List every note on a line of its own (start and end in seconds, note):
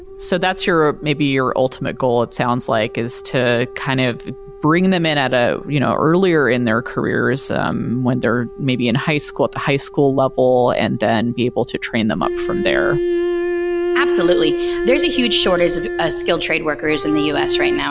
0.00 12.19 G4
12.21 16.88 F4
16.88 17.34 G4
17.34 17.81 F4